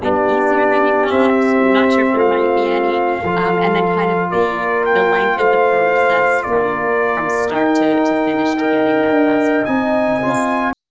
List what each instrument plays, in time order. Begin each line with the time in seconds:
0.00 tuba B3, trombone D4, horn G4, trumpet D5
1.09 trombone C4, tuba C4, trumpet E5
2.13 tuba A3, horn F4, trumpet F5
3.22 tuba F3, trombone F4, horn A4
4.30 tuba A#3, horn A#4, trumpet D5
4.85 trumpet G5
5.36 tuba A3, horn C5, trumpet F5
6.42 tuba A#3, horn A#4, trumpet D5
7.49 trombone D#4, tuba D#4, trumpet G5
8.58 trombone A#4, horn D#5
9.10 tuba D4
9.65 tuba C4, trombone D#4, trumpet G#5
10.21 trombone F4